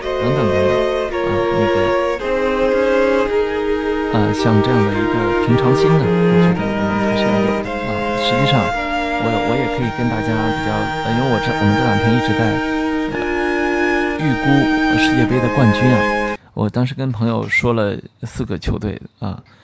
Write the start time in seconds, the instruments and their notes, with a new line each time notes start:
0.00 cello A3, viola F#4, violin C5 D#5
1.08 cello A#3, viola F4, violin A#4 C#5
2.19 cello C4, viola D#4, violin G#4 C5
2.72 cello C#4
3.27 cello D#4, violin A#4
4.37 violin G4
4.93 violin F4
5.47 cello D#3, violin G4
6.01 cello F3, violin G#4
6.54 cello G3, violin A#4 D#5
7.64 cello G#3, violin C5 F5
8.72 cello A#3, viola D4, violin A#4
9.80 cello D#3, viola D#4, violin G5
12.02 cello D#4
13.11 cello D4, viola F4, violin G#5
14.18 viola D#4, cello D#4, violin G5
15.28 cello G#3, violin C5 G#5